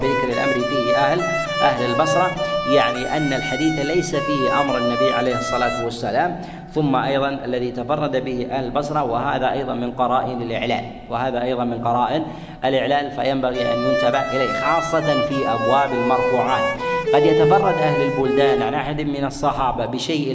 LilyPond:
\new Staff \with { instrumentName = "violin" } { \time 4/4 \tempo 4 = 102 b'8 cis''8 d''4 e''8 d''8 cis''4 | d''4 fis''2 cis''4 | d''4 e''4 fis''2~ | fis''1~ |
fis''1~ | fis''2. d''4 | e''4. d''8 cis''4 b'4 | cis''8 b'8 a'4 b'4 gis'4 | }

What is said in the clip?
بذكر الأمر فيه أهل أهل البصرة. يعني أن الحديث ليس فيه أمر النبي عليه الصلاة والسلام ثم أيضا الذي تفرد به أهل البصرة وهذا أيضا من قرائن الإعلان. وهذا أيضا من قرائن الإعلان فينبغي أن ينتبه إليه خاصة في أبواب المرفوعات. قد يتفرد أهل البلدان عن أحد من الصحابة بشيء